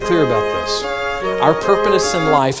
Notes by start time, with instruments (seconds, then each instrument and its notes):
0.00 tuba G#3, trombone G#4, flute C5, violin D#5
0.80 tuba C#4, flute C#5, violin F5
1.20 tuba F#3, trombone A#4, violin D#5
1.61 tuba G#3, trombone G#4, flute C5
2.01 tuba C#4, flute C#5, violin F5
2.21 tuba C4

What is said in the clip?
clear about this. Our purpose in life